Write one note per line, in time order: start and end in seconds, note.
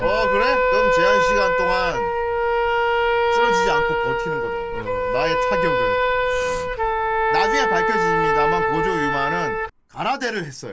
0.00 1.93 B4
1.93 4.83 A#4
4.85 6.77 B4
6.77 9.67 A4